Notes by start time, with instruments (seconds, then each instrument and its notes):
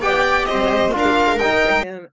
0.00 double bass B3, trombone G4, viola D5, violin G5
0.45 double bass C4, viola C5, violin D#5
0.90 double bass D4, trombone F4, viola A#4
0.98 violin F5
1.38 double bass D#4, trombone D#4, violin G5